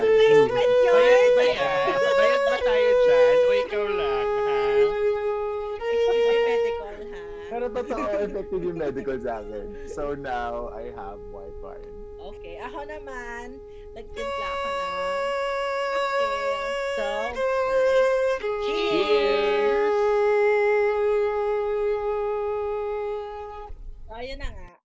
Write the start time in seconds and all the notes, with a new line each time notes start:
0.00 A4
0.49 B4
1.56 C#5
2.61 B4
3.69 G#4
5.78 A#4
6.83 G#4
14.16 C#5
17.34 C5
18.41 G#4